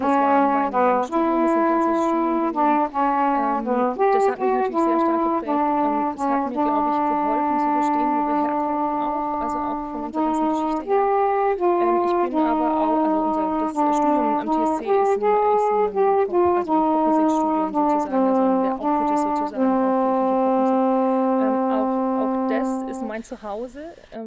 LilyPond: \new Staff \with { instrumentName = "saxophone" } { \time 4/4 \tempo 4 = 83 cis'4 b8 e'2 d'8 | cis'4 b8 g'8 fis'8 e'4 d'8~ | d'8 cis'8 d'2.~ | d'2 dis'4 g'4 |
f'4 dis'2 d'4 | dis'8 g'8 gis'4 g'8 f'8 dis'4~ | dis'8 d'8 c'4 d'4 c'4~ | c'1 | }